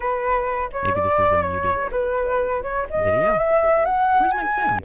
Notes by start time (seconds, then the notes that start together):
0.00 B4
0.72 C#5
0.94 D5
1.42 C#5
1.91 B4
2.62 C#5
2.90 D#5
3.38 E5
3.85 F#5
4.31 G#5